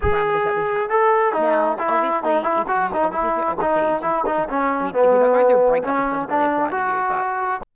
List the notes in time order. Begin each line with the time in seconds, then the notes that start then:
0.01 G#4
0.89 A4
1.32 D#4
1.78 E4
2.23 D#4
2.43 E4
2.67 F#4
2.93 D#4
3.12 E4
3.61 D#4
4.02 E4
4.26 D#4
4.49 C#4
4.93 B3
5.83 C#4
6.29 D4
6.71 F#4